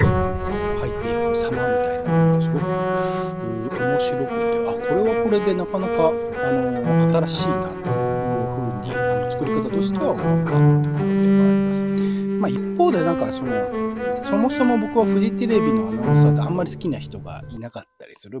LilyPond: \new Staff \with { instrumentName = "double bass" } { \time 4/4 \tempo 4 = 116 fis4 gis4 ais4 b4 | e4 fis2~ fis16 b8.~ | b16 ais4 b8 ais8 gis4 ais8.~ | ais16 b4 e4 fis4 b,8.~ |
b,4~ b,16 b4 a8 g8 fis8 e16~ | e16 d4 g2~ g8.~ | g4 c'4 b8 a8 b8 cis'8 | d'4 g4 a4 d4 | }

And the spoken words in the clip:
あのー、入っていく様みたいなものがすごく、面白くて、あ、これはこれでなかなか、あのー、新しいなと。いうふうに、あの、作り方としては思ったところではあります。まあ一方でなんかその、そもそも僕はフジテレビのアナウンサーであんまり好きな人がいなかったりする。